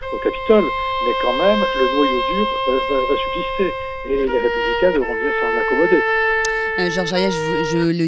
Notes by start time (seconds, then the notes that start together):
0.01 C5
4.27 A#4
5.01 A4
7.14 A#4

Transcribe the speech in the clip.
au Capitole, mais quand même, le noyau dur va, subsister et les républicains devront bien s'en accommoder. Euh, Georges Ayash, je, je, le